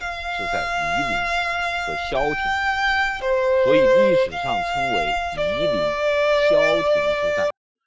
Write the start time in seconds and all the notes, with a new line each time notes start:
0.00 F5
2.15 G5
3.21 C5
4.31 F5
5.37 D5